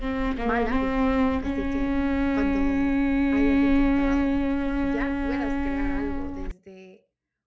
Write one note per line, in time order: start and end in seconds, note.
0.00 0.36 C4
0.37 0.70 A#3
0.70 1.43 C4
1.43 6.49 C#4